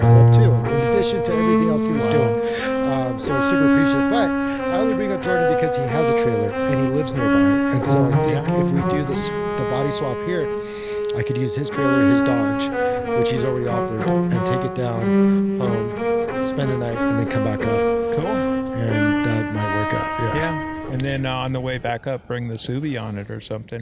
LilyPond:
\new Staff \with { instrumentName = "double bass" } { \time 4/4 \tempo 4 = 92 ais,4 ais4 a4 ais4 | c'4 cis'2 c'4 | b4 ais4 c'4 cis'4 | cis8 dis8 f8 fis8 gis2~ |
gis2 cis'4. b8 | ais8 gis8 fis8 f8 fis4 g4 | gis8 ais8 c'8 gis8 cis'8 c'8 ais4 | c'4 d'4 dis'2 | }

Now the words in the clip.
that up too. And in addition to everything else he was Wow. doing, um, so super appreciative. But I only bring up Jordan because he has a trailer and he lives nearby, and so I think Yeah. if we do this the body swap here, I could use his trailer, his Dodge, which he's already offered, and take it down home, spend the night, and then come back up, Cool. And that might work out. Yeah. Yeah. And then uh, on the way back up, bring the Subi on it or something